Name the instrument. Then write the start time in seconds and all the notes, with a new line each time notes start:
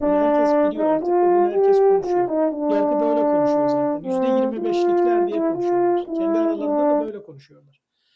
horn
0.00 D4
0.75 D#4
1.01 F4
1.51 G4
2.02 F4
2.27 D#4
2.51 D4
4.02 C4
4.56 F4
5.30 E4
5.54 F4
6.07 E4
6.57 D4